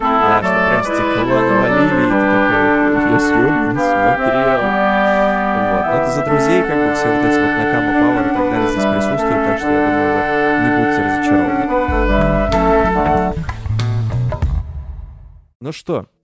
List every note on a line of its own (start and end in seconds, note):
0.00 0.19 A3
0.00 0.19 C4
0.00 0.41 E4
0.00 0.42 A4
0.19 0.41 G#3
0.19 0.40 B3
0.41 0.82 F#3
0.41 0.83 A3
0.41 0.82 A4
0.41 1.26 D5
0.82 1.24 G#3
0.82 1.68 E4
0.82 1.26 B4
1.26 1.47 A3
1.26 2.08 A4
1.26 1.65 C5
1.47 1.67 G3
1.65 2.08 F#3
1.65 4.15 D4
1.65 1.86 D5
1.89 2.10 C5
2.08 2.49 G3
2.08 2.91 G4
2.08 2.49 B4
2.49 3.74 D3
2.49 3.74 A4
2.93 3.74 F#4
3.74 4.16 B3
3.74 6.24 G4
3.74 4.18 F5
4.15 4.57 C4
4.15 4.58 C4
4.15 4.57 E5
4.57 5.84 G3
4.57 6.25 B3
4.57 5.82 D5
5.83 6.25 E3
5.83 6.63 E5
6.25 6.67 A3
6.25 6.66 C#4
6.25 8.34 A4
6.63 7.92 D3
6.63 9.16 D4
6.63 8.71 F#5
7.92 8.12 D4
8.13 8.34 C#4
8.34 8.51 B3
8.34 9.17 B4
8.51 8.72 A3
8.75 9.16 G3
8.75 9.58 E5
9.16 9.58 A3
9.16 9.58 C#4
9.16 11.68 A4
9.58 11.23 D3
9.58 12.47 D4
9.58 12.08 F#5
11.23 11.44 D4
11.45 11.66 C#4
11.67 11.88 B3
11.67 12.51 B4
11.90 12.07 A3
12.07 12.48 G3
12.07 12.92 E5
12.47 12.92 A3
12.47 12.88 C#4
12.47 13.34 A4
12.92 13.34 D3
12.92 13.33 A3
12.92 13.34 F#5